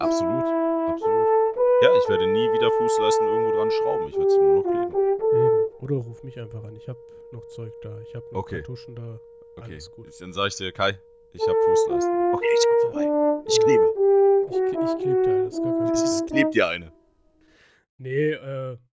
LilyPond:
\new Staff \with { instrumentName = "horn" } { \time 4/4 \tempo 4 = 116 e'2 a'4 b'4 | a'1 | g'4 f'8 g'8 a'4 ais'4~ | ais'1~ |
ais'1~ | ais'2 a'4 f'4 | ais'4 d'4 a'4 g'4 | fis'8 e'8 fis'4 e'4. dis'8 | }